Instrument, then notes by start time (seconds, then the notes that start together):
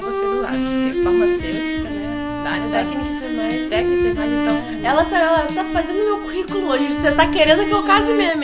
viola
0.00 G4
0.47 C4
0.93 F4
1.38 D#4
1.87 D4
3.23 D#4
3.71 F4
4.15 D4
4.62 D#4
6.48 D4
7.40 D#4
7.83 D4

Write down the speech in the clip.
você do lado. Porque é farmacêutica, né? Da área da Técnica e enfermagem. técnica, enfermagem, então. Ela tá, ela tá fazendo meu currículo hoje. Você tá querendo que eu case mesmo,